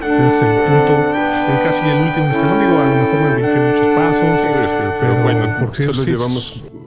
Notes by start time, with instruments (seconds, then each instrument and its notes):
0.00 double bass D4, saxophone D4, viola A4, trumpet F#5
0.59 double bass C4
1.12 double bass B3, viola B4, trumpet G5
2.27 double bass C#4, saxophone E4, viola A4
3.39 saxophone D4, double bass D4, trumpet F#5